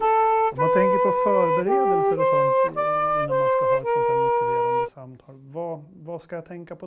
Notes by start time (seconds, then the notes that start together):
0.00 A4
0.57 B4
1.64 G4
2.16 C5
2.74 D5
3.28 C5
3.82 A#4